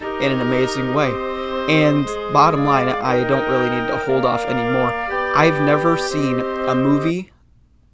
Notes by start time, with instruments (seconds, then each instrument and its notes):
0.00 bassoon D#4, clarinet G4, oboe A#4, flute D#5
0.98 bassoon C4, oboe C5
2.03 bassoon G#3, clarinet G#4
2.55 oboe D5, flute F5
3.04 bassoon D#4, clarinet A#4, oboe D#5, flute G5
4.05 bassoon A#3, oboe D5, flute F5
5.07 bassoon B3, clarinet G4, flute G5
6.08 bassoon C4, oboe C5, flute D#5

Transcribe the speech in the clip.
in an amazing way. And bottom line, I don't really need to hold off anymore. I've never seen a movie,